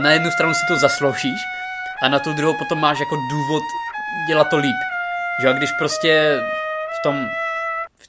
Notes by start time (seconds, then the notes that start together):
0.00 F5
0.97 F#5
1.96 G#5
2.93 A#5
3.93 G#5
4.42 F#5
4.90 F5
5.88 D#5
6.87 E5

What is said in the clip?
na jednu stranu si to zasloužíš a na tu druhou potom máš jako důvod dělat to líp. Že a když prostě v tom, v